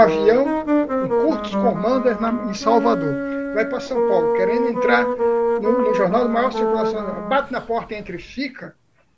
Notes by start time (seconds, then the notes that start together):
0.00 D#3
0.43 D#4
0.65 D4
0.87 C4
1.08 A#3
1.28 G#3
1.51 G3
1.72 G#3
2.59 C#4
3.93 A#3
4.73 B3
5.17 A#3
5.62 B3
6.08 G#3
6.52 A3
6.93 G#3